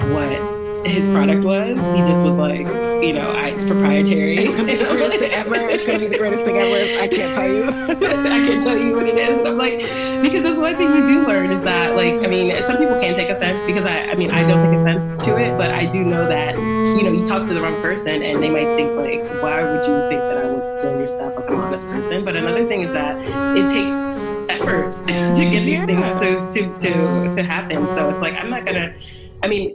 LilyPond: \new Staff \with { instrumentName = "double bass" } { \time 4/4 \tempo 4 = 67 gis4 g4 f4 ais8 gis8 | g4 gis2 ais4 | c'4 cis'4 ais4 c'4 | cis'4 ais4 b4 gis4 |
e4 b,4 b8 a4 gis8~ | gis8 ais4 b2~ b8 | fis8 gis8 ais8 c'8 cis'4 gis8 fis8 | f4 fis4 f4 fis4 | }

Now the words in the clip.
what his product was. He just was like, you know, I, it's proprietary. It's gonna be the greatest thing ever. It's gonna be the greatest thing ever. I can't tell you. I can't tell you what it is. And I'm like, because that's one thing you do learn is that, like, mm. I mean, some people can take offense because I, I mean, I don't take offense to it, but I do know that, you know, you talk to the wrong person and they might think like, why would you think that I would steal your stuff? Like I'm an honest person. But another thing is that it takes effort to get these yeah. things to to to to happen. So it's like I'm not gonna. I mean,